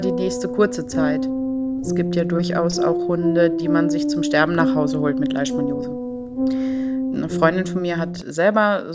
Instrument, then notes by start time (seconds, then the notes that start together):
tuba
0.00 B3
0.91 C4
1.85 F3
2.74 F4
3.20 E4
3.63 D4
4.57 C4
5.48 B3
6.36 C4
7.29 F3